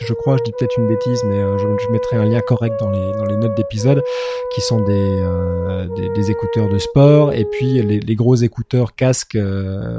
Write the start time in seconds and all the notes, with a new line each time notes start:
0.00 A#4
0.52 B4
2.63 C#5
3.76 B4
5.88 A#4
6.97 G#4